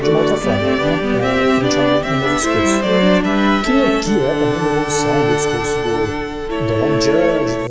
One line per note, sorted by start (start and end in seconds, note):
0.00 0.41 D3
0.00 0.41 A3
0.00 0.41 F#4
0.00 1.22 D5
0.41 0.59 G3
0.41 0.61 B3
0.41 2.42 G4
0.59 0.78 A3
0.59 0.82 C4
0.78 0.98 B3
0.78 1.02 D4
1.00 1.20 G3
1.00 1.21 B3
1.21 1.61 C4
1.21 1.62 C4
1.21 1.62 E5
1.61 2.02 B3
1.61 2.01 D4
1.61 2.02 D5
2.02 2.22 C4
2.02 2.21 C4
2.02 2.82 E5
2.21 2.41 B3
2.21 2.42 D4
2.42 2.63 A3
2.42 2.83 E4
2.42 3.23 C5
2.63 2.83 G3
2.82 3.23 F#3
2.82 3.01 A3
2.82 3.22 D5
3.01 3.62 D4
3.23 3.64 G3
3.23 3.64 B4
3.23 4.05 E5
3.64 4.05 A3
3.64 4.04 C#4
3.64 7.67 A4
4.04 6.49 D3
4.04 6.47 D4
4.04 6.49 F#5
6.49 7.67 A3
6.49 7.67 E4
6.49 7.67 C#5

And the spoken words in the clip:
de uma outra forma, né? É, frente a um, um, novo discurso, que, que é também uma evolução do discurso do Donald Judge dos